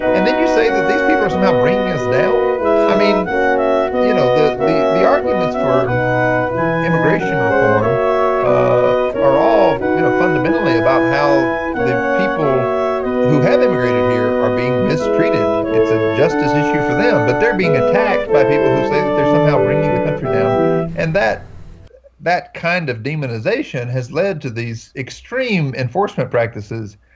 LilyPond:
<<
  \new Staff \with { instrumentName = "clarinet" } { \time 4/4 \tempo 4 = 92 b'4 fis''4 dis''2 | e''4 fis''8 e''8 dis''4 e''4 | dis''8 e''8 fis''4 gis''4 fis''4 | e''4 dis''4 cis''4 fis''4 |
gis''2 fis''4 e''4 | dis''2. e''4 | cis''4 fis''2 e''8 d''8 | c''4 d''4 b'4 e''4 | }
  \new Staff \with { instrumentName = "flute" } { \time 4/4 fis'2. b'4~ | b'4 fis'2.~ | fis'4 b'2 ais'8 c''8 | cis''4 b'4 ais'4 b'4~ |
b'2 cis''2 | b'1 | a'2. b'4 | a'2. g'4 | }
  \new Staff \with { instrumentName = "horn" } { \time 4/4 dis'4 cis'4 b4 fis'4 | e'8 dis'8 cis'4 b4 cis'4 | b8 cis'8 dis'4 e'8 dis'8 cis'4 | fis'2 e'4 fis'4 |
e'2 cis'4 fis'4~ | fis'2. e'4~ | e'4 d'2 b4 | e'4 d'2 b4 | }
  \new Staff \with { instrumentName = "tuba" } { \time 4/4 b4 ais4 b4. ais8 | gis4 ais4 b4 ais4 | b4 b,4 e4 fis8 gis8 | ais4 b4 cis'4 dis'4 |
e'2 ais2 | b2. gis4 | a4 d'2 gis4 | a8 g8 fis8 d8 g8 fis8 g8 e8 | }
>>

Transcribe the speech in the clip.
And then you say that these people are somehow bringing us down. I mean, you know, the the the arguments for immigration reform uh, are all you know fundamentally about how the people who have immigrated here are being mistreated. It's a justice issue for them, but they're being attacked by people who say that they're somehow bringing the country down, and that that kind of demonization has led to these extreme enforcement practices.